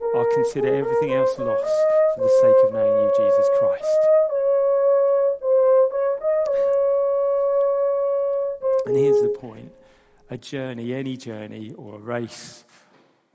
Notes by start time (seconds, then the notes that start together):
0.00 A#4
0.57 G#4
0.81 A#4
1.08 C5
1.37 C#5
1.62 D#5
2.18 C5
2.71 C#5
3.80 D#5
4.29 C#5
5.41 C5
5.90 C#5
6.20 D#5
6.46 C#5
8.61 C5
8.85 G#4